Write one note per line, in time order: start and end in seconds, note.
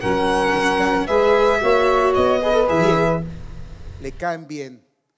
0.00 1.08 F#3
0.00 1.08 C#4
0.00 1.06 A#4
0.00 1.06 F#5
1.06 1.61 G#3
1.06 1.61 G#4
1.06 1.59 B4
1.06 2.12 E5
1.61 2.15 A#3
1.61 2.40 F#4
1.61 2.40 C#5
2.14 2.69 B3
2.14 2.67 D#5
2.41 2.53 G#4
2.41 3.20 B4
2.53 2.66 A4
2.66 3.22 E3
2.66 3.19 G#4
2.66 3.22 E5